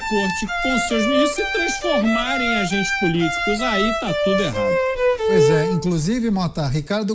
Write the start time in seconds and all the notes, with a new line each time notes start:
0.00 A5
0.48 F5
0.90 D5
1.35 G5
1.81 D5
2.04 E5
2.25 F5
2.69 G5
3.19 F5
3.58 E5
4.06 D5
4.53 C5
4.96 B4
5.18 A4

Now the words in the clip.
corte, com seus ministros, se transformarem em agentes políticos. Aí está tudo errado. Pois é, inclusive, Mota, Ricardo